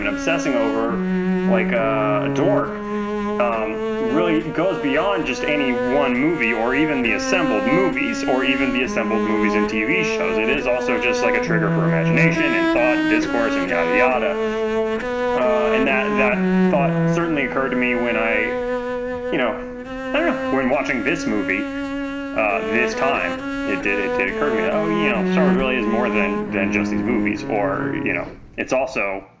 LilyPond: \new Staff \with { instrumentName = "cello" } { \time 4/4 \tempo 4 = 68 cis'4 fis4 cis4 gis4 | a4 ais4 b4 ais4 | c'4 cis'4 gis4 a4 | b4 e4 e'8 dis'8 cis'8 b8 |
a4 b8 a8 gis8 fis8 e8 b8~ | b2~ b8 c'4 cis'8~ | cis'4. a8 b16 c'16 cis'8 b8 a8 | gis8 fis8 gis4 gis,4 cis4 | }